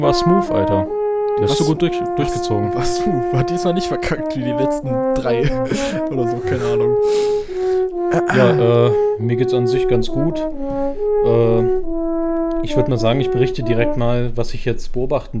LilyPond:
\new Staff \with { instrumentName = "horn" } { \time 4/4 \tempo 4 = 137 f'4 dis'4 gis'2 | f'1~ | f'4. dis'8 d'4 c'4 | ais8 c'8 cis'8 dis'8 f'8 fis'8 gis'4~ |
gis'4 fis'4 f'4 fis'4 | gis'4 fis'2 e'8 dis'8 | cis'4 gis'4 fis'4 e'4~ | e'4 d'8 e'8 fis'4 e'8 d'8 | }